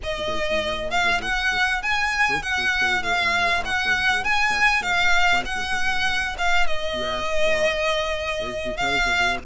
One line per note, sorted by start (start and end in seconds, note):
0.03 0.90 D#5
0.90 1.20 F5
1.21 1.82 F#5
1.82 2.42 G#5
2.42 3.02 F#5
3.02 3.63 F5
3.64 4.23 F#5
4.23 4.82 G#5
4.82 5.42 F5
5.45 6.36 F#5
6.38 6.66 F5
6.66 8.77 D#5
8.77 9.37 F5